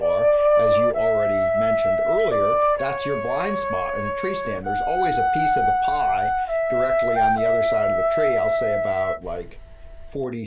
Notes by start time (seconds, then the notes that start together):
0.00 D5
0.93 E5
2.30 D5
2.77 C#5
4.62 F#5
6.47 E5
7.15 G5
7.36 E5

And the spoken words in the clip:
are. As you already mentioned earlier, that's your blind spot in a tree stand. There's always a piece of the pie directly on the other side of the tree. I'll say about like 40,